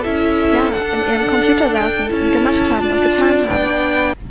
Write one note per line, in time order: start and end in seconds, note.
0.00 0.72 C#4
0.00 0.73 E4
0.00 2.76 A4
0.00 0.71 E5
0.71 2.10 D4
0.71 2.09 D4
0.71 1.74 F#5
1.74 2.08 G5
2.09 2.79 C#4
2.09 2.77 E4
2.09 3.49 A5
2.77 3.47 D4
2.77 3.46 F4
2.77 4.14 D5
3.47 4.14 B3
3.47 4.14 D4
3.47 4.14 G5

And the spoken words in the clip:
ja, in ihrem Computer saßen und gemacht haben und getan haben.